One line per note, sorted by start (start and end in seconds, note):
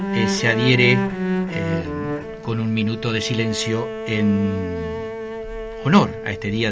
0.00 0.37 G3
0.37 0.73 A3
0.73 1.10 G3
1.10 1.47 F#3
1.51 1.84 E3
1.84 2.21 D3
2.21 6.66 A3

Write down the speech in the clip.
se adhiere con un minuto de silencio en honor a este Día